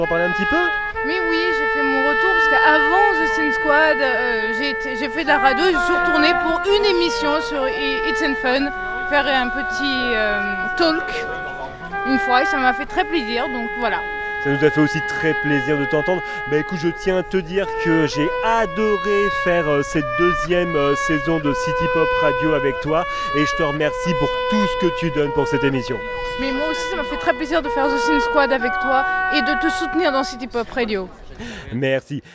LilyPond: \new Staff \with { instrumentName = "oboe" } { \time 4/4 \tempo 4 = 63 gis'4 a'2.~ | a'4. g'8 f'4 ais'4 | a'4 fis'2.~ | fis'8 g'4 gis'2~ gis'8~ |
gis'2~ gis'8 a'8 b'8 cis''8~ | cis''4 d''8 cis''4 b'4. | cis''4 b'4. ais'8 b'4~ | b'4 ais'4 fis'2 | }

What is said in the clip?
en parler un petit peu? Mais oui, j'ai fait mon retour parce qu'avant The Sin Squad, euh, j'ai fait de la radio et je suis retournée pour une émission sur It's and Fun, faire un petit talk une fois et ça m'a fait très plaisir. Donc voilà. Ça nous a fait aussi très plaisir de t'entendre. Bah écoute, je tiens à te dire que j'ai adoré faire euh, cette deuxième euh, saison de City Pop Radio avec toi et je te remercie pour tout ce que tu donnes pour cette émission. Mais moi aussi, ça m'a fait très plaisir de faire The Sin Squad avec toi et de te soutenir dans City Pop Radio. Merci.